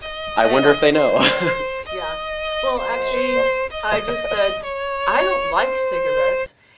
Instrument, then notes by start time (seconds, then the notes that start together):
violin
0.01 D#5
0.92 C5
1.85 D#5
2.77 C5
3.70 D#5
4.62 C#5
5.55 C5